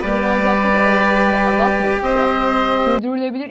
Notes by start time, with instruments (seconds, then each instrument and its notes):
0.00 bassoon G3, cello G4, violin B4, oboe D5
2.01 bassoon C4, violin C5, oboe D#5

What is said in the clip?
ihracattaki ağırlığını azaltmadıkça sürdürülebilir